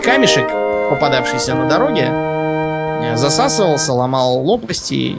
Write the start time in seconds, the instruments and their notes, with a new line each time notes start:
0.00 tuba C4, trombone D#4, horn G4, trumpet D#5
0.26 tuba A#3
0.48 tuba G#3, horn C5, trumpet F5
0.98 tuba A#3, trombone D4, horn A#4
1.45 tuba D#3, trombone D#4, trumpet G5